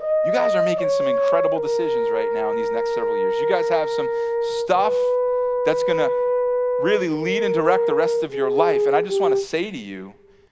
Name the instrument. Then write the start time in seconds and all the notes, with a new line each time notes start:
horn
0.00 D#5
0.78 C#5
1.55 A#4
4.73 B4
7.11 A#4
8.29 G#4
9.07 G4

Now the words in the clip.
You guys are making some incredible decisions right now in these next several years. You guys have some stuff that's going to really lead and direct the rest of your life. And I just want to say to you,